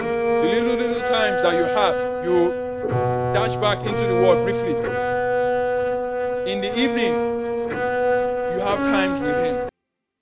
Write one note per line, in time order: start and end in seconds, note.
0.00 0.96 A#3
0.96 2.90 B3
2.90 3.87 B2
3.88 4.85 A#3
4.86 6.75 B3
6.75 7.72 A#3
7.73 8.70 B3
8.73 9.20 C#4
9.20 9.69 B3